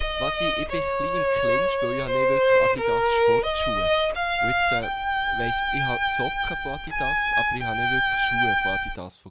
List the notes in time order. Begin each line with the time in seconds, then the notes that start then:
0.00 D#5
0.69 C#5
2.07 C5
2.76 A#4
3.43 D#5
4.15 F5
4.82 G5
6.90 G#5
7.59 G5